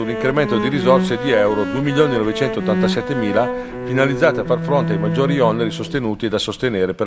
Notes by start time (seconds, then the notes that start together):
0.00 A3
0.35 G#3
0.72 F#3
1.09 B3
1.47 C#4
1.87 B3
2.24 A3
2.58 F#3
2.95 B3
3.71 B2
4.43 E3